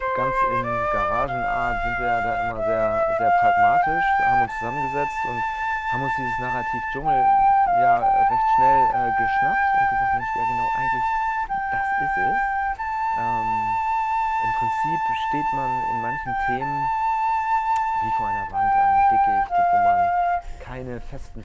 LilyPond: \new Staff \with { instrumentName = "flute" } { \time 4/4 \tempo 4 = 94 c''4 d''4 f''2 | e''4 f''4 g''4 a''4~ | a''2. g''4 | f''8 g''8 a''4 g''2 |
a''2 g''2 | a''1~ | a''4. g''8 a''2~ | a''4 g''4. f''4. | }